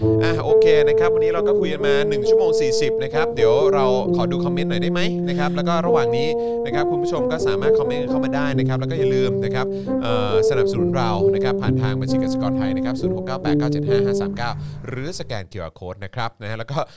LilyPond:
\new Staff \with { instrumentName = "tuba" } { \time 4/4 \tempo 4 = 134 a,4 a2 gis8 fis8 | gis4 a2 ais8 a8 | g4 f2.~ | f4 ais2 f'4 |
b8 g8 a8 b8 c'4 c4 | g2 c'8 b8 a8 g8 | f4 g4 c4 c'4~ | c'4 fis4 d4 g4 | }